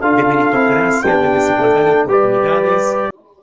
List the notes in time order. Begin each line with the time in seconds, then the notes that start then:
0.00 D4 F4 A4 F5
0.52 C4 E4
1.02 B3 D4 G4 G5
1.55 A3 A4
2.05 G3 G4 B4 D5